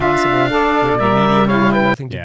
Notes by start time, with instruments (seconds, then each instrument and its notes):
0.00 cello D4, saxophone F4, flute E5, oboe F5
0.50 saxophone A4, flute D5
0.98 cello G3, saxophone A#4, oboe E5
1.46 saxophone E4, flute C#5, oboe F5
1.72 flute B4, oboe G5